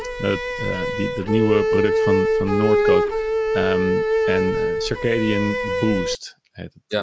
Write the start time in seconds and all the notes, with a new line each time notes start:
0.00 B4
1.27 A4
2.47 G#4
3.10 A4
4.94 B4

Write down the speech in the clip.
dat, uh, die, dat nieuwe product van, van Noordcode. Um, en uh, Circadian Boost heet het ja.